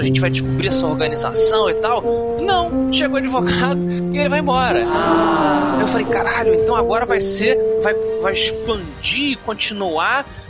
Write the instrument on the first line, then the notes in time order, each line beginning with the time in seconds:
tuba
0.00 C3
0.68 C4
1.00 A#3
1.32 A3
2.03 A#3
2.70 C4
3.36 F3
4.69 F4
5.06 E4
5.40 D4
5.72 C4
6.07 A#3
6.42 A3
6.75 A#3
7.07 G3
7.39 A3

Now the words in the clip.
A gente vai descobrir essa organização e tal? Não, chega o advogado e ele vai embora. Eu falei, caralho, então agora vai ser, vai, vai expandir e continuar